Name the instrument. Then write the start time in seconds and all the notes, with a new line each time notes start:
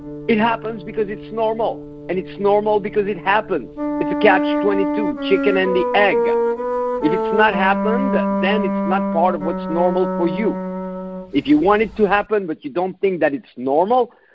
bassoon
0.00 D3
3.75 D4
5.14 C#4
5.62 B3
6.09 A#3
6.55 B3
6.99 A3
7.50 G3
9.39 F#3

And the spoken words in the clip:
it happens because it's normal, and it's normal because it happens. It's a catch 22, chicken and the egg. If it's not happened, then it's not part of what's normal for you. If you want it to happen, but you don't think that it's normal,